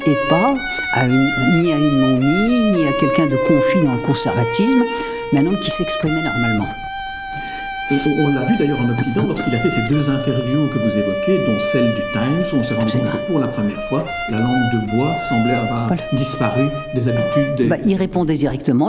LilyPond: \new Staff \with { instrumentName = "violin" } { \time 4/4 \tempo 4 = 109 cis''4 fis''4 f''4 dis''4 | f''8 dis''8 cis''4 c''4 ais'4~ | ais'2 dis''4 f''4 | g''1~ |
g''4 f''4 d''2~ | d''1~ | d''4 dis''8 f''8 fis''4 f''4~ | f''4 dis''2 d''4 | }